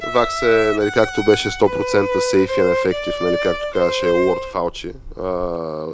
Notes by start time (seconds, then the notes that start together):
0.00 E5
0.80 F#5
1.65 B4
2.46 C5
2.90 D5
3.73 C5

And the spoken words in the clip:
Вакс е, нали, както беше 100% safe and effective, нали, както казваше Уорд Фаучи, а,